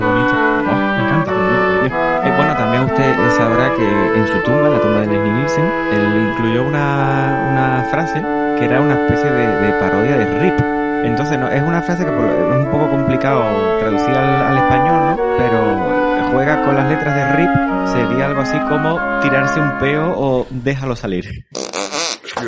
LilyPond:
<<
  \new Staff \with { instrumentName = "flute" } { \time 4/4 \tempo 4 = 95 b'4. cis''8 d''4 e''4~ | e''4 d''4 c''8 b'8 d''4 | b'2. g''4~ | g''4 fis''2.~ |
fis''2. e''8 d''8 | e''2 fis''4 g''4 | fis''2. f''4 | dis''2 cis''2 | }
  \new Staff \with { instrumentName = "oboe" } { \time 4/4 fis'4 g'4 a'4 gis'8 a'8 | b'8 a'4 gis'8 a'4. b'8 | gis'2. a'4~ | a'1~ |
a'1~ | a'4 cis''4 d''2 | cis''4 b'4 a'8 gis'4. | ais'4 gis'8 fis'8 f'2 | }
  \new Staff \with { instrumentName = "clarinet" } { \time 4/4 d'4. e'8 fis'4 b4~ | b8 c'8 d'8 e'4. f'4 | e'1~ | e'4 d'2.~ |
d'2. fis'4 | e'4 a'2 d'8 e'8 | fis'8 e'8 d'4 dis'4 cis'4~ | cis'4 c'4 gis2 | }
  \new Staff \with { instrumentName = "bassoon" } { \time 4/4 b8 a8 g4 fis4 e8 fis8 | gis8 a8 b8 e8 a4 d4 | e2. cis4~ | cis4 d2.~ |
d2. d'4 | cis'4 a4 d'8 cis'8 b4 | ais4 b4 c'4 cis'4 | fis4 gis4 cis2 | }
>>